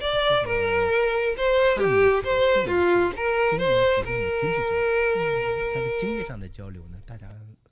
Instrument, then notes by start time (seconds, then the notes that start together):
violin
0.00 D5
0.45 A#4
1.37 C5
1.78 G4
2.23 C5
2.67 F4
3.16 A#4
3.58 C5
4.05 A#4